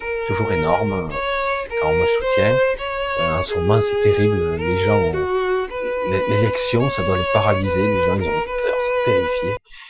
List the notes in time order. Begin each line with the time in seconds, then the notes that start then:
0.00 A#4
1.10 C#5
1.70 A#4
2.20 C5
2.78 C#5
3.48 G#4
4.58 A#4
5.13 F#4
5.69 B4
6.79 C#5
7.63 B4
8.19 A#4
8.46 B4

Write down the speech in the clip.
toujours énorme euh, quand on me soutient. Euh, en ce moment, c'est terrible. Les gens ont l'élection, ça doit les paralyser. Les gens, ils ont peur, sont terrifiés.